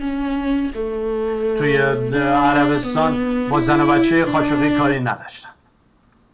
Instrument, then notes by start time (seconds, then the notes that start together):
viola
0.00 C#4
0.74 A3
2.12 D4
2.83 B3
3.53 E4
4.25 D4